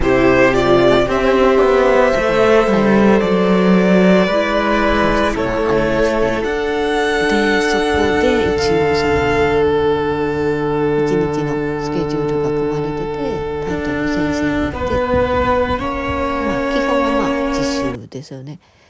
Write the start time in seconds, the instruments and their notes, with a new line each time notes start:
0.00 cello C3, viola E4, violin G4 C5
0.52 viola F4, violin D5
1.06 cello C4, viola G4, violin C5 E5
1.58 cello B3
2.13 cello A3, viola A4
2.67 cello G3
3.20 cello F#3, violin D5
4.26 cello G#3, violin B4
4.33 viola E4
5.34 cello A3, violin A4 C#5
6.43 cello D4, viola D4, violin F#5
8.57 cello D3, violin F5
9.63 violin F#5
13.68 cello D4
14.72 cello B3, violin B4
15.79 cello A#3, viola C#4, violin C#5